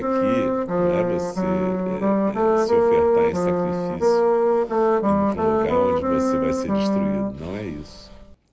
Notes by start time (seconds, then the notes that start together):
0.00 C4
0.67 F3
1.35 F#3
1.99 G3
2.34 A3
2.67 A#3
3.32 F3
3.99 A#3
4.69 A3
5.01 G3
5.36 A3
5.68 B3
6.00 C4
6.66 G3